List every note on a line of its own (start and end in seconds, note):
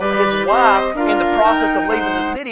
0.00 0.46 G3
0.00 0.94 G4
0.00 0.46 B4
0.00 0.48 D5
0.46 0.94 C4
0.46 0.94 C5
0.46 0.96 D#5
0.94 1.41 D4
0.94 1.43 F4
0.94 1.88 A#4
0.94 1.43 F5
1.43 2.36 D#4
1.43 1.91 D#4
1.43 1.89 G5
1.88 2.36 G#3
1.88 2.36 C5
1.88 2.36 F#5